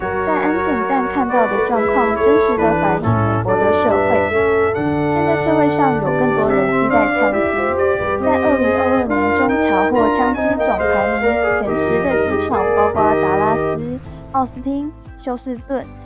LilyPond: <<
  \new Staff \with { instrumentName = "trumpet" } { \time 4/4 \tempo 4 = 139 cis''2. d''4 | e''4 cis''4 b'4 a'4 | d''4 e''2 fis''4~ | fis''2 d''4 e''4 |
f''4 e''4 d''4 dis''4~ | dis''4 f''4 g''4 ais''4 | gis''8 g''8 f''2 dis''4~ | dis''4 d''4 dis''2 | }
  \new Staff \with { instrumentName = "horn" } { \time 4/4 ais'2. b'4~ | b'4 a'4. gis'8 e'4 | a'4 b'4 a'2~ | a'2 g'2 |
d''4. c''4 b'8 c''4~ | c''4 ais'2. | dis''2 d''4 ais'4 | dis'4 ais'2. | }
  \new Staff \with { instrumentName = "trombone" } { \time 4/4 fis'1 | e'2 d'4 cis'4 | d'2 cis'4 d'4~ | d'2.~ d'8 c'8~ |
c'8 b8 g'2. | gis'4 f'4 dis'4 f'4 | dis'4 c''4 ais'8 gis'8 g'4 | ais'8 g'8 gis'4 g'2 | }
  \new Staff \with { instrumentName = "tuba" } { \time 4/4 fis2. b8 a8 | gis4 a4 e4 a,4 | fis4 g4 a4 d4~ | d2 b4 c'4 |
d'4 e'8 f'8 g'8 g8 c'4~ | c'4 d'4 dis'4 d'4 | c'8 ais8 gis4 ais4 dis8 f8 | g8 gis8 ais4 dis2 | }
>>